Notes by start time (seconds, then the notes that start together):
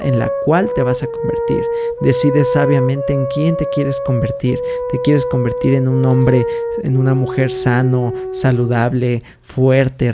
0.00 C#5
0.51 B4
1.00 A#4
1.96 B4
2.94 C#5
4.44 B4
5.89 A#4
6.86 F#4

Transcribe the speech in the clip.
en la cual te vas a convertir. Decide sabiamente en quién te quieres convertir. Te quieres convertir en un hombre, en una mujer sano, saludable, fuerte,